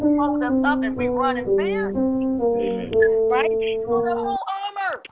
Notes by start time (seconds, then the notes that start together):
0.00 D4
0.48 C4
0.96 B3
1.45 G3
1.94 C4
2.38 A#3
2.91 A3
3.87 A#3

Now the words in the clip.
hold us up and we run in fear. Amen. Right. Put on the whole armor.